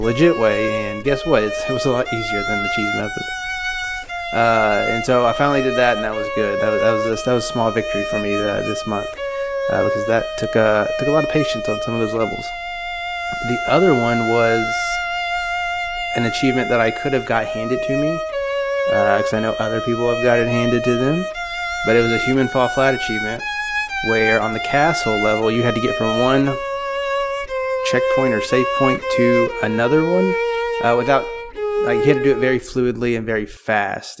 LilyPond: \new Staff \with { instrumentName = "violin" } { \time 4/4 \tempo 4 = 59 cis''4 dis''4 f''4 fis''4 | f''4 dis''4 cis''4 dis''4~ | dis''4 cis''4 dis''2 | f''1~ |
f''4 dis''4 cis''4 dis''4~ | dis''4 f''4 fis''4 gis''8 g''8 | f''4 dis''4 cis''4 c''4 | cis''8 c''8 ais'2 gis'4 | }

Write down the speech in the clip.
legit way. And guess what? It's, it was a lot easier than the cheese method. Uh, and so I finally did that, and that was good. That was that was a, that was a small victory for me the, this month uh, because that took a took a lot of patience on some of those levels. The other one was an achievement that I could have got handed to me because uh, I know other people have got it handed to them, but it was a human fall flat achievement where on the castle level you had to get from one checkpoint or save point to another one uh, without like you had to do it very fluidly and very fast,